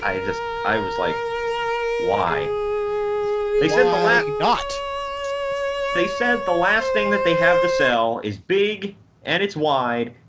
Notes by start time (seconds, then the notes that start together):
0.00 A#4
2.27 G#4
4.55 C#5
6.79 C5